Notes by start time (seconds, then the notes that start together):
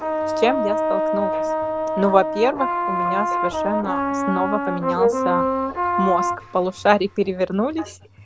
0.00 D#4
2.59 F4
3.52 D#4
3.85 C#4
4.80 C4
4.96 A#3
5.10 C4
5.74 F4